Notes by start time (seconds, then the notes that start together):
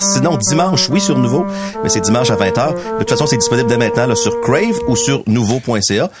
0.00 G3
0.45 F#3
0.88 G3
1.72 A3
2.16 A#3
2.63 F3
2.82 A3
3.05 A#3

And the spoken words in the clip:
Sinon, dimanche, oui, sur Nouveau, mais c'est dimanche à 20h. De toute façon, c'est disponible dès maintenant là, sur Crave ou sur nouveau.ca.